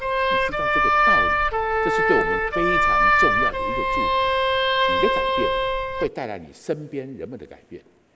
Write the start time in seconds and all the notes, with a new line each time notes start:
0.00 C5
0.51 D5
1.51 A4
2.51 D5
3.52 C5